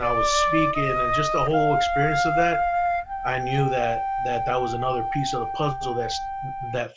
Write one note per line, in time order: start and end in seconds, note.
0.01 0.73 D5
0.73 1.49 D#5
1.52 3.03 F5
3.03 6.81 G5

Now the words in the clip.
I was speaking, and just the whole experience of that, I knew that that that was another piece of the puzzle that's that